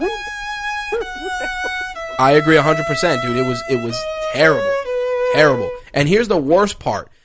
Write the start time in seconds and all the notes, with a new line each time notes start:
0.00 G#5
1.01 F#5
1.94 E5
3.89 D#5
4.39 C#5
4.85 B4